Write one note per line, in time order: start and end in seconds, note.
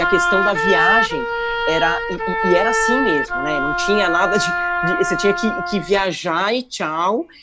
0.00 0.52 F4
0.54 1.08 A4
1.09 2.18 A#4
2.18 3.27 A4
3.27 6.00 F4